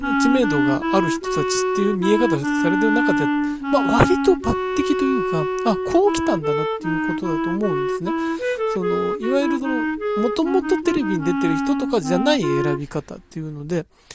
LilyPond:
\new Staff \with { instrumentName = "clarinet" } { \time 4/4 \tempo 4 = 150 cis'4 d'4 e'4 fis'4~ | fis'4 e'4 d'2~ | d'4 cis'2 fis'4~ | fis'2. e'4 |
a'4 dis'4 e'4 fis'4 | e'4 b'8 a'8 gis'4 fis'8 e'8 | dis'4 gis'4 cis'8 dis'8 f'8 dis'8 | cis'2 c'4 f'4 | }